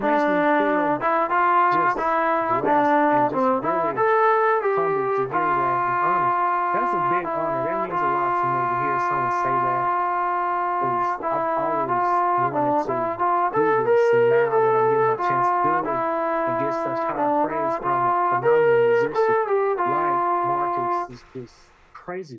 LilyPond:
\new Staff \with { instrumentName = "trombone" } { \time 4/4 \tempo 4 = 91 d'4. e'8 f'4 e'4 | d'4 c'8 e'8 a'4 g'4 | f'2. e'4 | f'1~ |
f'4 e'4 f'4 d'8 e'8 | f'8 a'8 ais'4 a'4 f'4 | e'2 d'8 e'8 f'4 | ais'4 a'8 g'8 f'2 | }